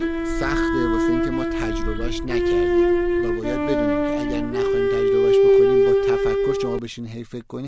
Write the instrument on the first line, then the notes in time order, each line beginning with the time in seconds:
viola
0.00 E4
2.28 F4
3.42 D4
4.52 G4